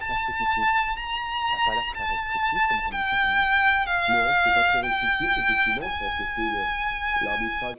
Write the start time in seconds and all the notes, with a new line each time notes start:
0.00 A5
0.96 A#5
1.94 A5
2.91 G5
3.86 F5
4.82 G5
5.81 G#5